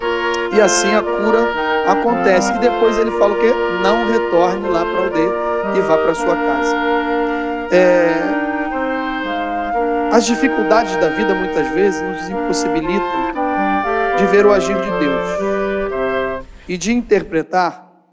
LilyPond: <<
  \new Staff \with { instrumentName = "flute" } { \time 4/4 \tempo 4 = 117 cis''4 f''4 d''4 g''4 | f''4. dis''8 d''2~ | d''4 c''4 d''4 dis''4 | f''2. g''4~ |
g''2 f''2 | g''1 | f''4 a''4 g''4 f''4 | e''4 d''2 e''4 | }
  \new Staff \with { instrumentName = "oboe" } { \time 4/4 ais'4 c''4 ais'2 | a'8 ais'8 c''4 ais'2~ | ais'4 c''4 ais'2~ | ais'1~ |
ais'4 c''2 ais'4~ | ais'1~ | ais'4 c''4 d''2~ | d''8 c''4. b'4 c''4 | }
  \new Staff \with { instrumentName = "clarinet" } { \time 4/4 f'2. dis'8 d'8 | c'4 f'2.~ | f'2. g'4 | d'2. dis'4~ |
dis'2. d'4 | dis'1 | d'4 f'8 e'8 d'4 g'4~ | g'4 a'4 g'2 | }
  \new Staff \with { instrumentName = "bassoon" } { \time 4/4 ais4 a4 ais4 dis4 | f8 g8 a4 ais2~ | ais4 a4 ais4 g8 dis8 | ais2. dis'4 |
d'4 c'4 gis4 ais4 | dis1 | ais4 f'4 b8 g8 a8 b8 | c'4 f4 g4 c4 | }
>>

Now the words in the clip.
e assim a cura acontece. E depois ele fala o quê? Não retorne lá para a aldeia e vá para sua casa. É... As dificuldades da vida muitas vezes nos impossibilita de ver o agir de Deus e de interpretar